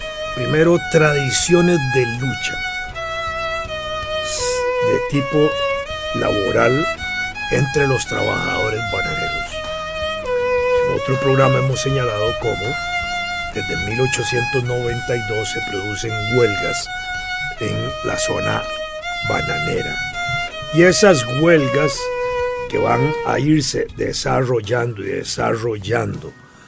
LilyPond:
\new Staff \with { instrumentName = "violin" } { \time 4/4 \tempo 4 = 82 dis''4 fis''4 gis''4 fis''4 | e''4 dis''4 b'4 cis''4 | dis''4 e''8 fis''8 gis''4 fis''4 | f''4 dis''4 b'4 cis''4 |
dis''4 f''4. fis''8 gis''4 | fis''2 f''4 fis''4 | dis''2 f''4 fis''8 f''8 | dis''4. cis''8 b'4 ais'4 | }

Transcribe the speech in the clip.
primero tradiciones de lucha de tipo laboral entre los trabajadores bananeros. En otro programa hemos señalado cómo desde 1892 se producen huelgas en la zona bananera. Y esas huelgas que van a irse desarrollando y desarrollando